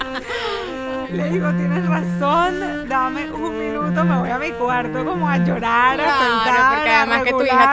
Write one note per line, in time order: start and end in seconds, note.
0.00 0.22 C4
0.22 0.66 A#3
0.66 1.09 C4
1.09 2.42 F3
2.42 2.87 D4
2.88 3.33 D#4
3.36 3.80 A3
3.80 4.25 F3
4.26 4.68 A#3
4.68 5.13 D#3
5.13 5.58 F3
5.59 6.49 A#3